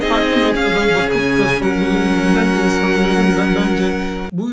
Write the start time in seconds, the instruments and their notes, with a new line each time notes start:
0.00 cello C4, viola D#4, violin G#4 D#5
0.54 viola C#4, cello C#4, violin F5
1.09 cello C#3, violin G#5
1.61 cello F#3, violin A#4 F#5